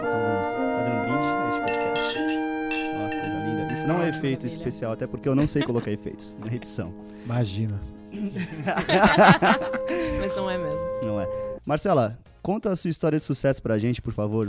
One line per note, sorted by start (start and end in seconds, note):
0.00 0.53 A#3
0.00 0.53 D4
0.00 4.23 A#4
0.00 2.12 F5
0.53 1.09 C4
0.53 1.05 D#4
1.09 1.61 D4
1.09 1.61 F4
1.61 2.13 A#3
1.61 2.13 D4
2.13 11.58 D#4
2.13 3.19 D#4
2.13 4.24 G5
3.19 4.24 D#3
4.23 11.58 G#3
4.23 9.50 B4
4.23 11.58 G#5
9.50 11.58 C5